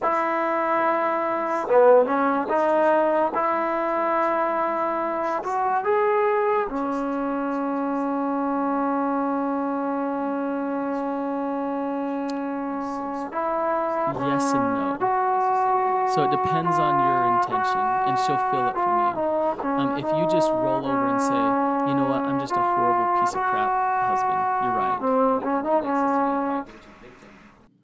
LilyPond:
\new Staff \with { instrumentName = "trombone" } { \time 4/4 \tempo 4 = 72 e'2 b8 cis'8 dis'4 | e'2~ e'8 fis'8 gis'4 | cis'1~ | cis'1 |
e'4 cis'4 fis'2 | f'4 fis'4. f'8 dis'8 cis'8 | dis'4 cis'2 f'4 | fis'2 c'8 cis'16 dis'16 cis'4 | }